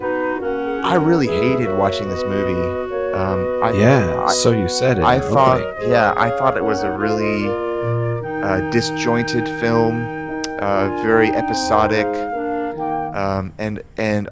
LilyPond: <<
  \new Staff \with { instrumentName = "flute" } { \time 4/4 \tempo 4 = 146 b'4 fis''2 e''4~ | e''4 dis''2 cis''4 | dis''2. fis''4~ | fis''4 dis''2 f''4 |
fis''4 f''8 dis''8 d''2 | g''1~ | g''2 gis''4 g''4~ | g''4 f''2 g''4 | }
  \new Staff \with { instrumentName = "horn" } { \time 4/4 fis'4. gis'8 ais'4 b'4 | cis''4 b'2 cis''4 | b'1 | cis''2 c''4 cis''4~ |
cis''4 c''4 ais'2~ | ais'1~ | ais'1 | c''2 ais'2 | }
  \new Staff \with { instrumentName = "clarinet" } { \time 4/4 dis'4 cis'2 gis'4 | fis'1~ | fis'1~ | fis'8 gis'8 ais'4 gis'2 |
cis'8 dis'8 f'2. | dis'1~ | dis'2 f'4 dis'4~ | dis'2 d'4 ais4 | }
  \new Staff \with { instrumentName = "tuba" } { \time 4/4 b4 ais4 fis4 gis4 | ais4 b2 ais4 | b1 | ais8 gis8 fis4 gis4 cis'4 |
ais4 a4 ais4 ais,4 | dis1~ | dis4 dis'4 d'4 dis'8 d'8 | c'8 ais8 gis4 ais4 dis4 | }
>>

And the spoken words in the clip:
I really hated watching this movie. Um, I, yeah, I, so you said it. I thought, opening. yeah, I thought it was a really uh, disjointed film uh, very episodic, um, and and